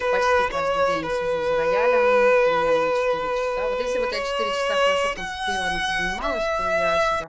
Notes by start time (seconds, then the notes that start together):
0.00 B4
0.51 C#5
1.03 B4
4.12 C#5
5.17 F#5
6.22 E5